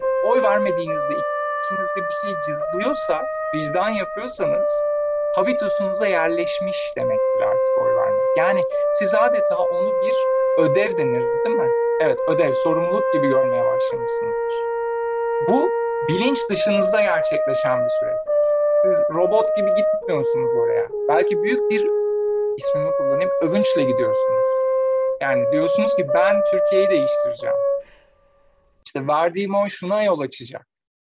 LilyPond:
\new Staff \with { instrumentName = "horn" } { \time 4/4 \tempo 4 = 69 c''4 d''2 dis''4~ | dis''4 d''2. | c''2 d''4 c''4~ | c''8 ais'4. c''2 |
ais'2. dis''4~ | dis''4 d''4 dis''4 ais'4 | gis'2 cis''4 c''4~ | c''4 cis''4 d''4. cis''8 | }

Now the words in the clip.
Oy vermediğinizde içinizde bir şey cızlıyorsa, vicdan yapıyorsanız habitusunuza yerleşmiş demektir artık oy vermek. Yani siz adeta onu bir ödev denir değil mi? Evet ödev, sorumluluk gibi görmeye başlamışsınızdır. Bu bilinç dışınızda gerçekleşen bir süreçtir. Siz robot gibi gitmiyorsunuz oraya. Belki büyük bir ismini kullanayım, övünçle gidiyorsunuz. Yani diyorsunuz ki ben Türkiye'yi değiştireceğim. İşte verdiğim oy şuna yol açacak.